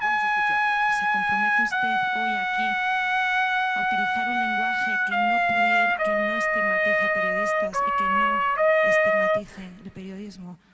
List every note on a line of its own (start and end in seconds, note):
0.00 1.70 G#5
1.70 5.10 F#5
5.10 5.96 F5
5.98 7.69 D#5
7.73 8.56 C#5
8.56 9.42 D#5